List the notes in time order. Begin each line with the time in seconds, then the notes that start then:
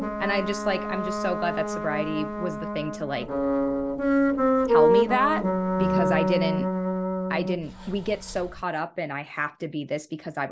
0.00 G#3
3.27 C#3
3.97 C#4
4.36 C4
4.68 A#3
5.07 G#3
5.42 F#3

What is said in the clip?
And I just like I'm just so glad that sobriety was the thing to like tell me that because Mhm. I didn't I didn't we get so caught up in I have to be this because I've